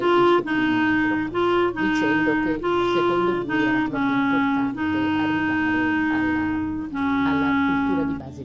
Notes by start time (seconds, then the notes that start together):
0.00 F4
0.43 D#4
1.31 F4
1.73 D#4
2.59 F4
3.45 D#4
3.90 C#4
4.73 D#4
6.91 C#4